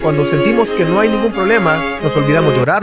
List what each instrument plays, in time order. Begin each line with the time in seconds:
0.00 cello C#4, viola F4, violin G#4 C#5
0.65 cello C4, viola D#4, violin D#5
1.18 viola G#4
1.30 cello C#4, violin C#5 F5
1.99 cello G#3, violin C5 D#5
2.33 viola F#4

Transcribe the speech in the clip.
cuando sentimos que no hay ningún problema, nos olvidamos de orar,